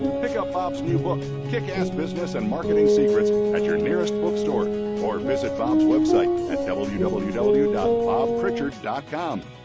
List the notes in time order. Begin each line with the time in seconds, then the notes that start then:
0.00 C#4
0.87 C#3
1.74 F#3
2.62 G#3
5.23 C#4
5.63 D#4
6.08 F4
6.49 C#4
6.97 F#3
7.38 G#3
7.81 A#3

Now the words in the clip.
Pick up Bob's new book, Kick Ass Business and Marketing Secrets, at your nearest bookstore or visit Bob's website at www.bobpritchard.com.